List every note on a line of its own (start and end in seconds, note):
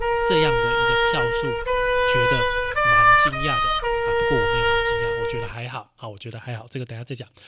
0.00 1.65 A#4
1.65 2.75 B4
2.75 3.30 D5
3.32 3.82 D#5
3.82 5.47 A#4